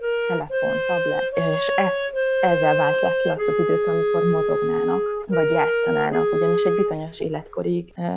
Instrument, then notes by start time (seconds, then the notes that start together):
clarinet
0.00 A#4
0.49 C5
1.32 C#5
2.12 C5
3.36 G#4
5.29 A#4
6.10 G#4